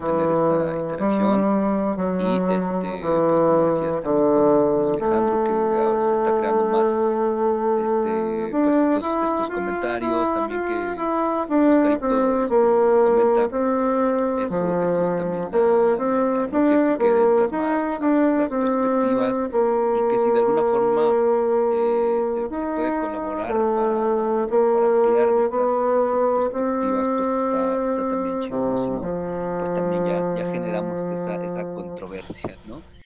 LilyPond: \new Staff \with { instrumentName = "bassoon" } { \time 4/4 \tempo 4 = 60 e4 g4 fis4 e4 | d4 a2.~ | a8 d'8 e'8 f'8 e'8 f'8 e'8 d'8 | c'8 ais4 c'4 f4 ais8 |
c'8 d'8 ais8 dis'8 d'8 c'4 ais8~ | ais2~ ais8 dis'4 a8~ | a8 ais4 b4 c'4.~ | c'8 c8 f2. | }